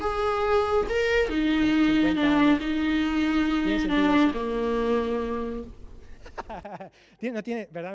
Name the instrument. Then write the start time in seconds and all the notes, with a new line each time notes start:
viola
0.00 G#4
0.89 A#4
1.29 D#4
2.15 D4
2.60 D#4
3.88 D4
4.34 A#3